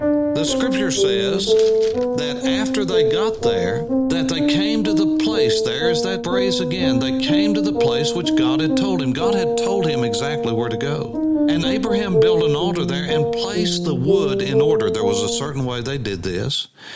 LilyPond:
\new Staff \with { instrumentName = "tuba" } { \time 4/4 \tempo 4 = 124 d'4 c'4 g4 a4 | b4 c'4 a4 ais4 | c'4 d'4 dis'4 a4 | ais4 b4 c'4 d'4 |
ais4 dis'4 c'4 ais4~ | ais2. dis'8 d'8 | c'8 ais8 a4 f4 ais4 | f4 g4 a4 ais4 | }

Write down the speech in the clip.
The scripture says that after they got there, that they came to the place. There's that phrase again. They came to the place which God had told him. God had told him exactly where to go. And Abraham built an altar there and placed the wood in order. There was a certain way they did this.